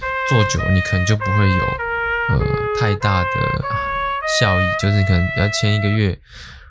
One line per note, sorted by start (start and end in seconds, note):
0.01 0.57 C5
0.57 1.17 D#5
1.19 1.78 C5
1.78 2.38 A#4
2.39 2.99 G#4
3.01 3.61 C5
3.62 4.21 C#5
4.21 4.80 D#5
4.80 6.00 E5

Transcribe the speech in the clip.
做久了，你可能就不会有呃太大的效益，就是你可能要前一个月，